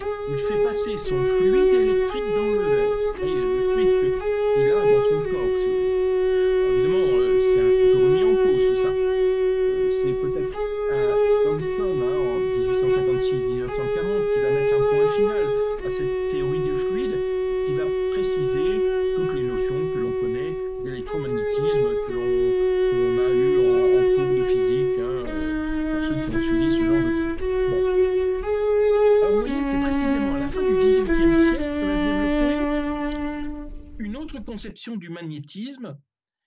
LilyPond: \new Staff \with { instrumentName = "viola" } { \time 4/4 \tempo 4 = 57 gis'4 fis'4 gis'4 fis'4 | gis'4 fis'2.~ | fis'2 gis'4 fis'4~ | fis'4 gis'2 fis'4~ |
fis'1 | gis'4 fis'2. | dis'4 e'4 fis'4 gis'4 | cis'4 fis'8 e'8 d'2 | }